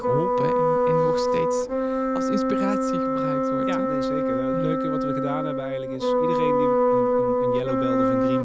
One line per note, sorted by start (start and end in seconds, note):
0.00 1.64 B3
1.67 5.98 C4
5.98 7.62 B3
7.62 8.43 C4